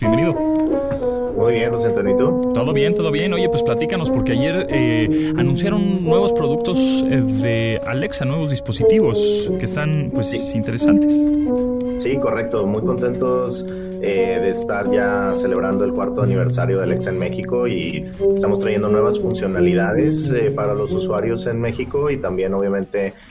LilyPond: \new Staff \with { instrumentName = "tuba" } { \time 4/4 \tempo 4 = 89 e'8 dis'8 cis'8 b8 ais4 b4 | gis4 ais4 c'8 cis'8 dis'8 dis8 | f4 ais4 c'4 cis'4~ | cis'4 a8 gis8 fis4 cis'4 |
d'4 b4 cis'4 fis4~ | fis4 ais4 b2 | b,4 fis2 g4 | gis8 fis8 f8 dis8 cis4 fis4 | }